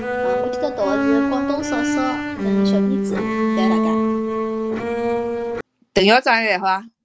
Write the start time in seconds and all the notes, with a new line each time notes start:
0.00 B3
0.80 C#4
1.60 D4
2.37 G3
3.17 A3
4.78 A#3